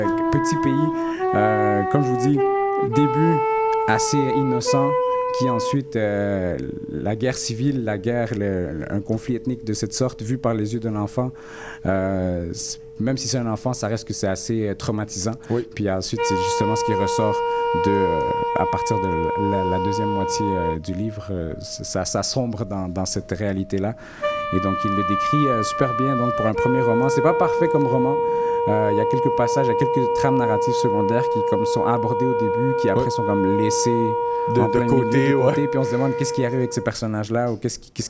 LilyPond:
\new Staff \with { instrumentName = "saxophone" } { \time 4/4 \tempo 4 = 52 e'4 fis'4 g'8 a'4. | b'4 a'2.~ | a'1~ | a'2 ais'2~ |
ais'2 dis''2~ | dis''4 d''2 ais'4~ | ais'1~ | ais'1 | }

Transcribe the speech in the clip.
petit pays, comme je vous dis, début assez innocent, qui ensuite, euh, la guerre civile, la guerre, le- un conflit ethnique de cette sorte, vu par les yeux d'un enfant, euh, même si c'est un enfant, ça reste que c'est assez euh, traumatisant. Oui. Puis ensuite, c'est justement ce qui ressort de, euh, à partir de la, la deuxième moitié euh, du livre, ça, ça sombre dans, dans cette réalité-là. Et donc, il le décrit euh, super bien. Donc, pour un premier roman, c'est pas parfait comme roman. Euh, Il y a quelques passages, il y a quelques trames narratives secondaires qui comme sont abordées au début, qui après Ouais. sont comme laissées De- en de plein côté, milieu, de ouais. côté, puis on se demande qu'est-ce qui arrive avec ces personnages-là ou qu'est-ce qui, qu'est-ce